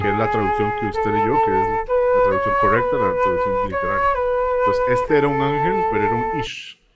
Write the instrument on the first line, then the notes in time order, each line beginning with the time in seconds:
flute
0.00 G#4
0.93 A4
1.88 B4
2.31 C#5
2.76 B4
3.71 C#5
4.14 B4
5.08 A4